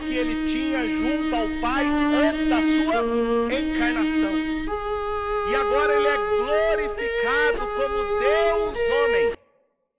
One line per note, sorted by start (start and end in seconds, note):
0.00 1.75 D#4
1.75 2.32 D4
2.32 2.91 D#4
2.93 3.51 A#3
3.51 4.67 D#4
4.67 6.98 G#4
6.98 7.56 A#4
7.56 8.73 G#4
8.75 9.33 A#4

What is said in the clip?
que ele tinha junto ao Pai antes da sua encarnação. E agora ele é glorificado como Deus homem.